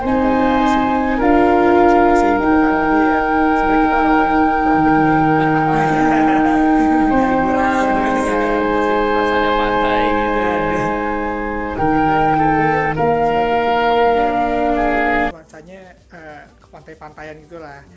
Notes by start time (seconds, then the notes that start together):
0.00 C4 D#4 C5 G#5
1.17 D4 F4 A#4 F5
2.37 D#4 G5
4.75 D#3
5.90 D#4
7.09 C4 C5
8.23 G#3
8.30 G#5
11.76 D#3 A#4 G5
12.37 A4
12.95 A#3 A#4 F5
14.15 D4
14.75 G#4